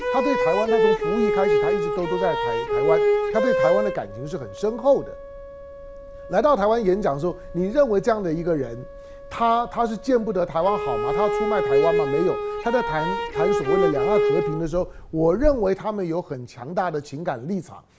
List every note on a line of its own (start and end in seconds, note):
0.00 0.66 B4
0.66 0.99 A4
0.99 1.99 G#4
2.03 2.67 A#4
2.67 3.33 G#4
3.33 3.98 C5
3.98 10.64 C#5
10.64 12.63 G#4
12.63 13.30 A#4
13.33 13.65 G#4
13.65 13.95 G4
13.95 14.62 G#4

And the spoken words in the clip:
他对台湾，他从服役开始，他一直都都在台台湾，他对台湾的感情是很深厚的。来到台湾演讲的时候，你认为这样的一个人，他他是见不得台湾好吗？他要出卖台湾吗？没有。他在谈谈所谓的两岸和平的时候，我认为他们有很强大的情感立场。